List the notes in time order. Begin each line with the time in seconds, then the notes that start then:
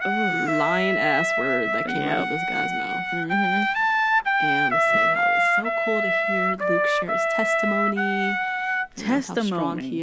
0.00 F#5
0.46 E5
1.87 F#5
3.28 G5
3.75 A5
4.25 G5
4.70 E5
5.15 F5
5.64 E5
6.59 D5
7.07 E5
7.95 F#5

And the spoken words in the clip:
lying ass word that came out of this guy's mouth. And was saying how it was so cool to hear Luke share his testimony, you know, how strong Testimony. he